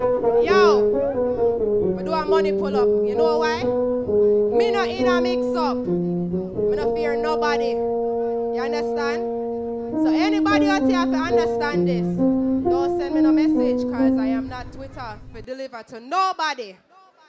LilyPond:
\new Staff \with { instrumentName = "tuba" } { \time 4/4 \tempo 4 = 133 b8 ais8 gis4 cis'8 b8 ais8 gis8 | fis4 g4 gis4 ais4 | b4 gis4 ais4 b4~ | b4 f4 fis8 gis8 ais4~ |
ais1~ | ais2 dis'4~ dis'16 d'8. | c'4 ais4 f4 c'4 | f'4 dis'4 b4 c'4 | }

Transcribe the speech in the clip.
Yo, I do a money pull up. You know why? Me not in a mix up. Me not fear nobody. You understand? So anybody out here to understand this, don't send me no message because I am not Twitter for deliver to nobody.